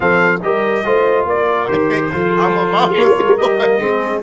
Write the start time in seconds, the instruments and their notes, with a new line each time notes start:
0.00 tuba F3, trombone C4, horn A4, trumpet F5
0.42 tuba G3, trombone G4, horn A#4, trumpet D#5
0.84 tuba A3, trombone F4, horn C5
1.25 tuba A#3, horn A#4, trumpet D5
1.67 tuba D#3, trombone G4, trumpet C5
2.11 tuba F3, trombone F4, horn A4
2.95 tuba A#3, horn A#4, trumpet C#5
3.17 tuba G#3
3.37 tuba G3, trombone G4, trumpet D#5
3.58 trombone A#3
3.79 tuba G#3, trombone C4, horn G#4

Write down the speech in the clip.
I'm actually about to go see her in a little bit. Like, I'm a mama's boy.